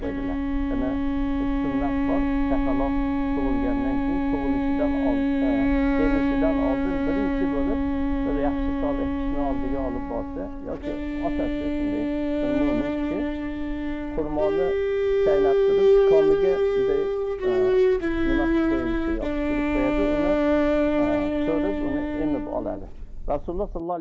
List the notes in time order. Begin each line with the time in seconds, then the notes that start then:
0.00 C#4
10.81 D4
14.38 G4
17.38 F#4
18.00 E4
19.20 D4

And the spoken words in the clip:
qo'ydilar. Ya'ni sunnat bor chaqaloq tug'ilgandan keyin tug'ilishidan oldin e, emishidan oldin birinchi bo'lib bir yaxshi solih kishini oldiga olib borsa yoki otasi shunday bir mo'min kishi xurmoni chaynab turib shu komiga bunday e, nima qilib qo'yilishi yopishtirib qo'yadi. Uni Э, so'rib uni emib oladi. Rasululloh sollallohu